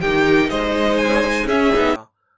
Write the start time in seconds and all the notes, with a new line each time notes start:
0.00 D#3 D#4 G4 G5
0.49 G#3 C5 D#5
0.97 G#5
1.45 C#4 G#4 E5
1.73 B3 D#4